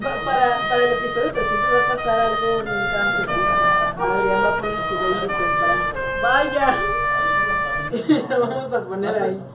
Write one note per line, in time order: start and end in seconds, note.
0.01 1.33 D#5
1.33 1.97 D5
1.97 2.63 D#5
2.65 3.27 F5
3.27 3.93 D5
3.98 4.62 A#4
4.62 5.27 D#5
5.27 5.93 D5
5.94 6.60 C5
6.60 7.91 D5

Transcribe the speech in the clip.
para, para el episodio 300 va a pasar algo nunca antes visto. Adrián va a poner su daily temprano. Vaya. Y lo vamos a poner ahí.